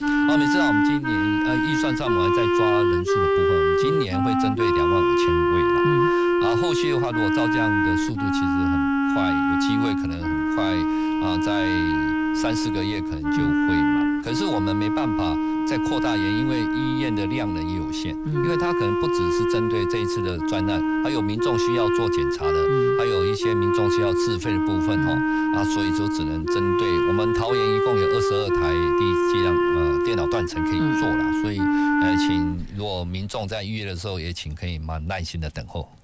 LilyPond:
\new Staff \with { instrumentName = "clarinet" } { \time 4/4 \tempo 4 = 59 d'4 dis'4 f'4 g'4 | c'8 f'2~ f'8 dis'4 | cis'2 dis'2~ | dis'4 d'4 dis'2~ |
dis'2 f'2 | dis'4 f'4 g'4 f'4 | dis'2 f'4 g'4 | f'2 dis'4 d'4 | }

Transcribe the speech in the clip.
哦，每次啊，我们今年呃预算上我们还在抓人数的部分，我们今年会针对两万五千位啦。嗯，啊，后续的话，如果照这样的速度，其实很。快有机会，可能很快啊，在三四个月可能就会满。可是我们没办法再扩大研，因为医院的量能也有限。嗯，因为它可能不只是针对这一次的专案，还有民众需要做检查的，还有一些民众需要自费的部分哈啊，所以就只能针对我们桃园一共有二十二台低剂量呃电脑断层可以做了，所以呃，请如果民众在预约的时候也请可以蛮耐心的等候。